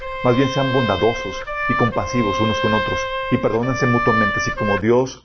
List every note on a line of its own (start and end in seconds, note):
0.00 1.44 C5
1.46 1.91 D5
1.91 3.59 C5
3.62 4.56 D5
4.56 4.80 C5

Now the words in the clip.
Más bien sean bondadosos y compasivos unos con otros y perdónense mutuamente así como Dios